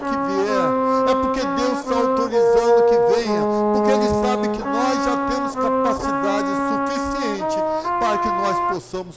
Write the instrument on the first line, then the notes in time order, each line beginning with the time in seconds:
trombone
0.00 C#4
0.46 C4
1.38 C#4
1.84 C4
2.29 A#3
3.22 G#3
4.63 C#4
5.53 C4
6.01 C#4
7.38 D#4
7.83 F4